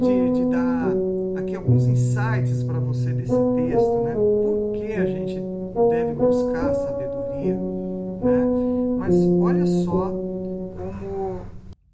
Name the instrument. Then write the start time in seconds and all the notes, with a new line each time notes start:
tuba
0.00 B3
0.81 F#3
1.66 B2
3.29 B3
3.72 A#3
4.13 G#3
4.95 F#3
5.75 A#3
6.19 B3
6.61 C#4
7.42 F#3
8.22 B3
9.06 F3
9.91 F#3